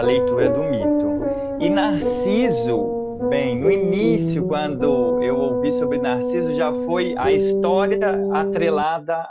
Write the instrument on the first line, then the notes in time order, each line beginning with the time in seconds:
tuba
0.02 B3
0.43 C#4
0.80 D4
1.20 C#4
1.60 D4
2.01 B3
2.41 A#3
3.19 B3
3.62 G3
4.00 E3
4.39 F#3
4.79 B3
7.22 G3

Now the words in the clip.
a leitura do mito. E Narciso, bem, no início, quando eu ouvi sobre Narciso, já foi a história atrelada